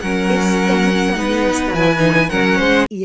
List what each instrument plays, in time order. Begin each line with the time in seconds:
0.00 cello F#3, viola C#4, violin A#4 F#5
1.15 cello B3, viola D#4, violin B4
1.72 cello E3, viola E4, violin G#5
1.98 viola D#4
2.29 cello F#3, viola C#4, violin A#4 F#5
2.57 cello G#3, violin C5